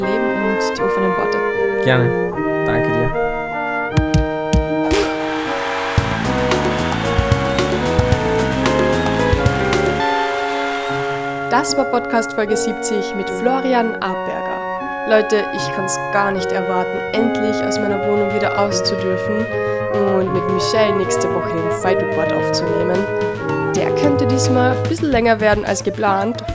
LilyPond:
<<
  \new Staff \with { instrumentName = "trumpet" } { \time 4/4 \tempo 4 = 77 c''4 d''2 dis''4 | f''4 g''2. | fis''2. gis''4 | f''1 |
fis''2 ais''4 gis''4~ | gis''4 fis''2 f''4 | dis''2 cis''2 | dis''4 b'4 ais'8 gis'4. | }
  \new Staff \with { instrumentName = "horn" } { \time 4/4 g'8 a'8 ais'4. gis'8 g'4 | ais'1 | b'4 cis''4 b'8 a'8 gis'4~ | gis'1 |
ais'2 cis''2~ | cis''2 dis''4 cis''4~ | cis''4 c''4 gis'4 g'8 gis'8 | ais'4. gis'8 g'4 dis'4 | }
  \new Staff \with { instrumentName = "trombone" } { \time 4/4 dis'4 f'4 ais4 dis'4~ | dis'8 d'8 dis'2 e'4 | dis'4 cis'4 dis'2 | cis'1~ |
cis'2 fis'2 | f'4 ais'4 gis'2 | ais'4 gis'8 fis'8 f'4 e'4 | dis'2 cis'8 b4. | }
  \new Staff \with { instrumentName = "tuba" } { \time 4/4 c'4 ais8 gis8 g8 f8 dis4 | ais4 dis4 dis'4 cis'4 | b4 ais4 b4 c'4 | cis'2 cis4 cis'4 |
ais4 fis2 cis'4 | cis4 fis4 c'4 cis'4 | fis4 gis4 cis4 ais8 gis8 | g8 dis8 gis4 dis4 gis,4 | }
>>